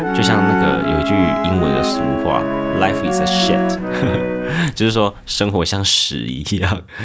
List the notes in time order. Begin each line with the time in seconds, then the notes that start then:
0.00 F#3 C#4 A4 F#5
0.80 G#3 G#4 E5
1.51 C4 F#4 D#5
1.92 E4 C#5
2.27 C#3 G#3
3.02 F#3 A#3 F#4
3.41 E4
3.78 B2 F#3 D#4 B4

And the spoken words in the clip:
就像那个有一句英文的俗话，“Life is a shit”，就是说生活像屎一样，